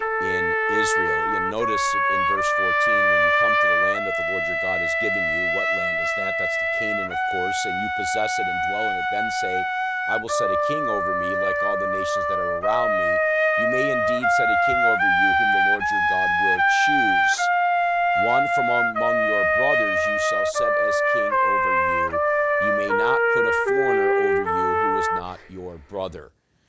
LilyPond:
\new Staff \with { instrumentName = "trumpet" } { \time 4/4 \tempo 4 = 76 a'2 cis''4 d''4~ | d''4 e''2.~ | e''4 fis''2.~ | fis''4 d''2. |
dis''2 f''4 g''4 | gis''4 g''4 f''2 | dis''2 d''4 c''4 | d''4 ais'4 g'4 a'4 | }